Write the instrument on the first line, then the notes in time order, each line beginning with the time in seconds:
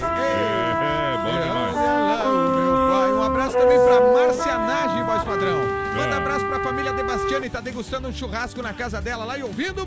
trombone
0.01 E4
1.74 D4
2.22 C4
3.51 B3
4.38 E4
5.26 G4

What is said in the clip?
Ei, É, é, bom demais. Olha lá o meu pai. Um abraço também pra Márcia Nage, voz padrão. Manda Ah. abraço pra família Debastiani, tá degustando um churrasco na casa dela lá e ouvindo o